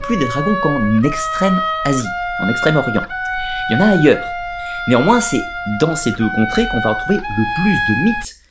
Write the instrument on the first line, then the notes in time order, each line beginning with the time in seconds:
oboe
0.00 C#5
1.01 D#5
2.03 F5
3.08 F#5
4.11 F5
6.19 F#5
7.22 G#5